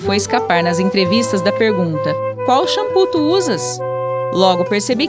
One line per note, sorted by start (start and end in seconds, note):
0.00 0.23 G4
0.26 0.49 A4
0.49 0.95 B4
0.95 1.65 C5
1.65 1.88 B4
1.91 2.35 C5
2.35 3.76 B4
3.77 4.70 C5